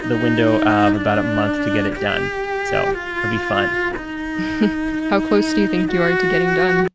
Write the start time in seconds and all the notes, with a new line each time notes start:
0.00 D#4
0.95 D4
1.95 G4
2.94 F4
3.96 D#4
5.88 F#4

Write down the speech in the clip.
the window of about a month to get it done. So it'll be fun. How close do you think you are to getting done?